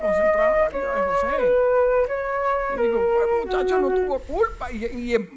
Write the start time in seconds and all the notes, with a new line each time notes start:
0.00 D#5
0.72 C#5
1.38 B4
2.08 C#5
2.76 A#4
3.45 F#4